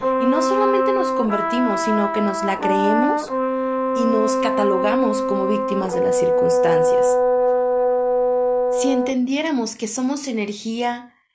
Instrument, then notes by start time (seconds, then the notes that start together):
trombone
0.00 C4
1.29 E4
2.61 D4
3.26 C4
5.89 B3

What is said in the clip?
Y no solamente nos convertimos, sino que nos la creemos y nos catalogamos como víctimas de las circunstancias. Si entendiéramos que somos energía